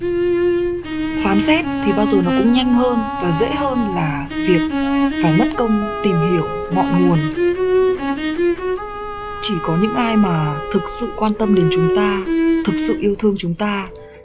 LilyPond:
\new Staff \with { instrumentName = "viola" } { \time 4/4 \tempo 4 = 147 f'2 dis'2 | cis'4. c'8 cis'2~ | cis'2~ cis'8 dis'4 cis'8~ | cis'8 dis'4 gis'2~ gis'8~ |
gis'8 cis'4 dis'8 f'8 fis'4 cis'8 | dis'8 f'8 fis'8 gis'2~ gis'8~ | gis'1 | fis'2 e'4 dis'4 | }